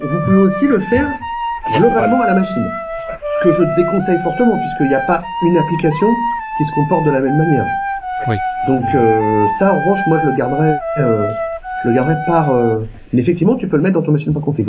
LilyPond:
\new Staff \with { instrumentName = "flute" } { \time 4/4 \tempo 4 = 150 d''2 a''4 ais''4 | a''8 g''8 f''4 e''2 | d''4 e''4 fis''2 | g''4 ais''4. g''16 b''16 ais''4 |
a''2 g''2 | fis''2 g''4 a''4 | g''2 fis''4 e''4~ | e''4 fis''2. | }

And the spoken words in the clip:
Vous pouvez aussi le faire globalement à la machine. Ce que je déconseille fortement, puisqu'il n'y a pas une application qui se comporte de la même manière. Oui. Donc euh, ça, en revanche, moi je le garderai, euh, je le garderai par. euh, Mais effectivement, tu peux le mettre dans ton machine par config.